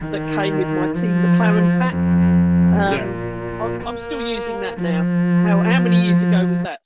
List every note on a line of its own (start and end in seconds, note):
0.00 0.94 D#3
0.94 1.90 F3
1.91 2.86 F2
2.86 3.81 A#2
3.82 4.77 A#3
4.77 6.65 F3